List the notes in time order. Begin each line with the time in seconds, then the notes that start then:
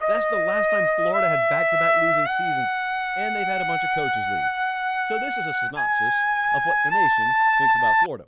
0.00 D#5
1.13 E5
2.25 F#5
5.75 G#5
6.90 A5